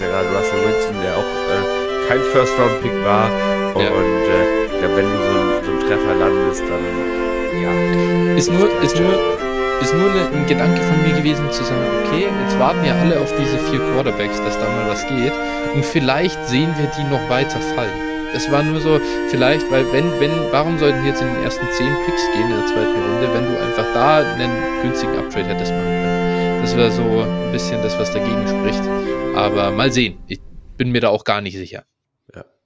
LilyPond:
<<
  \new Staff \with { instrumentName = "violin" } { \time 4/4 \tempo 4 = 64 f''4 g''4 e''4 d''4 | c''4 d''4 g'4 c''4~ | c''4 d''4 e''4 f''4 | d''4 dis''2 f''4~ |
f''4 g''2~ g''8 gis''8 | ais''2 g''4 a''4~ | a''4 g''2 f''4~ | f''4 d''2 c''4 | }
  \new Staff \with { instrumentName = "violin" } { \time 4/4 c''4 d''4. c''8 b'4 | a'4 g'8 f'8 e'4 f'4 | a'4 ais'8 a'8 g'4 a'4 | f'4 ais'4 gis'8 g'8 c''4 |
ais'1~ | ais'4 d''4 c''2 | d''2 c''8 g'8 a'4~ | a'2 g'2 | }
  \new Staff \with { instrumentName = "viola" } { \time 4/4 a'4 g'2. | e'4 d'4 c'2 | f'2 c'2 | ais2 dis'2 |
d'4 dis'2. | f'2 e'4 f'4~ | f'2 e'4 c'4~ | c'2 b4 e'4 | }
  \new Staff \with { instrumentName = "cello" } { \time 4/4 a4 b4 c'4 g4 | a4 b4 c'4 a4 | f4 ais4 c'4 f4 | ais8 gis8 g8 f8 dis4 gis4 |
ais4 dis2 dis'4 | d'4 ais4 c'4 f'8 e'8 | d'8 c'8 ais4 c'4 f4~ | f2 g4 c4 | }
>>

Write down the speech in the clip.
ja gerade Russell Wilson, der auch äh, kein First-Round-Pick war. Und ja. äh, ich glaube, wenn du so, ein, so einen Treffer landest, dann ja. Ist nur, ist nur, ist nur ne, ein Gedanke von mir gewesen zu sagen, okay, jetzt warten ja alle auf diese vier Quarterbacks, dass da mal was geht. Und vielleicht sehen wir die noch weiter fallen. Das war nur so, vielleicht, weil wenn, wenn, warum sollten die jetzt in den ersten zehn Picks gehen in der zweiten Runde, wenn du einfach da einen günstigen Uptrade hättest machen können? Das wäre so ein bisschen das, was dagegen spricht. Aber mal sehen. Ich bin mir da auch gar nicht sicher